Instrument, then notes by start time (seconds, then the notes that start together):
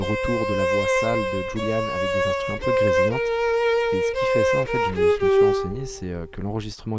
violin
0.00 C5
1.56 C#5
2.61 C5
3.10 A#4
4.13 C5
4.66 A#4
4.95 G#4
5.19 G4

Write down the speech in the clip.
retour de la voix sale de Julian avec des instruments un peu grésillantes. Et ce qui fait ça, en fait, je me, suis renseigné, c'est euh, que l'enregistrement